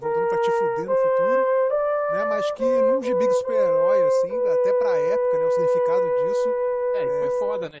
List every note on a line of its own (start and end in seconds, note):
0.01 0.87 A#4
0.87 1.70 C5
1.70 2.56 D5
2.58 3.01 C5
3.02 3.44 B4
3.44 4.29 C5
4.29 7.71 B4